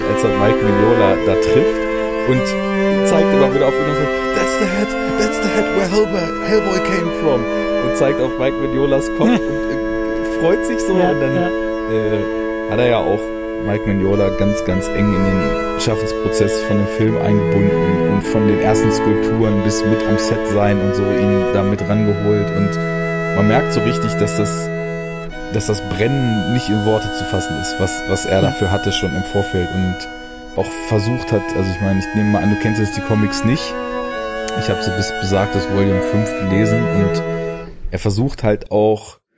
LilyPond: <<
  \new Staff \with { instrumentName = "violin" } { \time 4/4 \tempo 4 = 51 c''2 d''4 e''4 | f''4 e''4 d''4 cis''4~ | cis''1 | d''8 e''4 cis''4 b'4 a'8~ |
a'8 cis''4 dis''4 e''4.~ | e''4. fis''2~ fis''8~ | fis''2 gis''2~ | gis''4 fis''4. e''4. | }
  \new Staff \with { instrumentName = "violin" } { \time 4/4 g'4 a'8 c''4 b'8 c''4~ | c''4 b'2 a'4~ | a'1~ | a'8 b'4 a'4 gis'4 e'8~ |
e'8 a'4 b'2~ b'8~ | b'1~ | b'1 | cis''2 b'2 | }
  \new Staff \with { instrumentName = "viola" } { \time 4/4 e'2 g'2 | c'8 d'8 e'2.~ | e'1~ | e'2. b8 cis'8~ |
cis'8 e'4 fis'4 gis'4.~ | gis'4. dis'2~ dis'8~ | dis'2 e'2~ | e'2 dis'4 gis'4 | }
  \new Staff \with { instrumentName = "cello" } { \time 4/4 c'8 b8 a4 g4 c'4 | a4 gis2 a4~ | a1~ | a8 gis4 a4 e4 a,8~ |
a,8 a4 b4 e4.~ | e4. b2~ b8~ | b2 e'4 dis'4 | cis'8 b8 a4 b4 e4 | }
>>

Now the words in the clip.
als er Mike Mignola da trifft und zeigt immer wieder auf ihn und sagt, that's the head, that's the head where Hellboy, Hellboy came from. Und zeigt auf Mike Mignolas Kopf und äh, freut sich so Ja, und dann ja. äh, hat er ja auch Mike Mignola ganz, ganz eng in den Schaffensprozess von dem Film eingebunden und von den ersten Skulpturen bis mit am Set sein und so ihn da mit rangeholt und man merkt so richtig, dass das, dass das Brennen nicht in Worte zu fassen ist, was, was er Ja. dafür hatte schon im Vorfeld und auch versucht hat, also ich meine, ich nehme mal an, du kennst jetzt die Comics nicht. Ich habe sie bis besagtes Volume 5 gelesen und er versucht halt auch